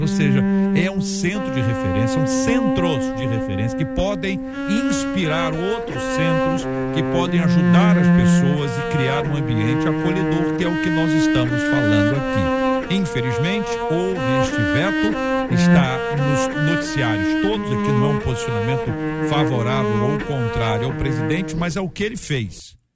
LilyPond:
\new Staff \with { instrumentName = "cello" } { \time 4/4 \tempo 4 = 89 g2 c'2~ | c'2~ c'8. cis'4 c'16~ | c'16 ais8 c'4 c4 f4~ f16~ | f8. ais4 dis2 dis'16~ |
dis'4 d'4 c'4 ais4~ | ais4 c'8 d'8 dis'8 c'8 f8 ais8 | c'8 d'8 dis'4 gis4 ais4 | dis4 gis4 ais4 dis4 | }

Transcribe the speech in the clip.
Ou seja, é um centro de referência, são centros de referência que podem inspirar outros centros, que podem ajudar as pessoas e criar um ambiente acolhedor, que é o que nós estamos falando aqui. Infelizmente, houve este veto está nos noticiários todos, aqui não é um posicionamento favorável ou contrário ao presidente, mas é o que ele fez.